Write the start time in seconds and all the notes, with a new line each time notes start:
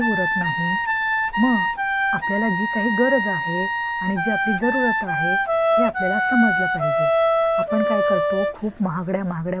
0.00 A5
0.42 A#5
0.86 A5
1.32 A#5
1.76 G5
2.20 A#5
4.15 G5
4.61 A5
5.05 G5
5.46 E5
5.94 F#5
6.79 E5
7.66 D5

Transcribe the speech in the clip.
उरत नाही. मग आपल्याला जी काही गरज आहे आणि जी आपली जरूरत आहे हे आपल्याला समजलं पाहिजे. आपण काय करतो? खूप महागड्या महागड्या